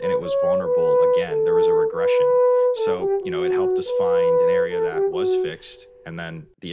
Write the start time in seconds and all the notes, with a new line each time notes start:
0.00 B4
0.22 C#5
0.62 B4
1.28 A4
1.91 B4
2.76 A4
3.00 G4
3.21 F#4
3.85 B4
4.70 A4
4.92 G4
5.11 F#4